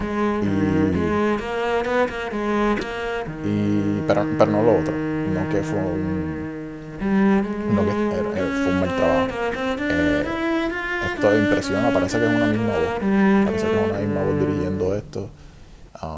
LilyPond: \new Staff \with { instrumentName = "cello" } { \time 4/4 \tempo 4 = 129 gis4 dis4 gis4 ais4 | b8 ais8 gis4 ais4 dis4~ | dis1~ | dis2. g4 |
gis2 cis'4 c'4 | ais8 c'8 d'4 e'4 f'4 | d'4 cis'4 d'4 ais4 | g4 a4 d2 | }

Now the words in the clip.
Y, y pero, pero no lo otro, no que fue un no que fue un mal trabajo. Eh, esto impresiona, parece que es una misma voz, parece que es una misma voz dirigiendo esto.